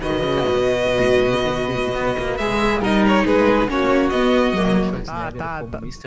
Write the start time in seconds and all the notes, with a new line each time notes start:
0.00 D#3 F#4 B4 D#5
0.23 C#3
0.47 B2
1.94 B3
2.18 A#3
2.37 G#3 G#4 E5
2.80 G3 D#4 A#4 D#5
3.07 C#5
3.25 G#3 G#4 B4
3.68 A#3 C#4 F#4 C#5
4.09 B3 D#5
4.51 F#3 A#3